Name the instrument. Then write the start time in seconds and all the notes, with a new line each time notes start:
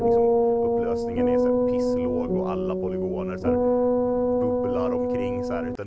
tuba
0.00 A#3
1.16 B3
2.27 F#3
3.44 B3